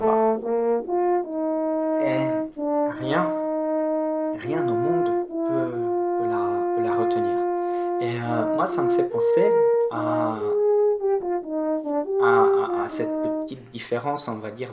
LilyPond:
\new Staff \with { instrumentName = "horn" } { \time 4/4 \tempo 4 = 142 a4 ais4 f'4 dis'4~ | dis'2 d'4 dis'4~ | dis'2~ dis'8 f'4.~ | f'8 e'4 f'2~ f'8~ |
f'2.~ f'8 dis'8~ | dis'8 f'4 ais'2 dis'8~ | dis'8 gis'4. g'8 f'8 dis'4 | d'8 g'4. f'8 dis'4. | }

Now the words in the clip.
va. Et rien, rien au monde peut, peut, la, peut la, retenir. Et euh, moi, ça me fait penser à, à, cette petite différence, on va dire,